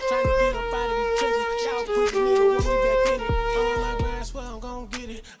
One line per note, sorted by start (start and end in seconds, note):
0.00 0.53 C5
0.53 1.85 A#4
1.85 2.12 G#4
2.13 2.64 G4
2.64 3.18 C5
3.18 4.25 A#4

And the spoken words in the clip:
trying to get up out of these trenches. Y'all pussy nigga want me back in it. I'm on my grind, swear I'm gon' get it.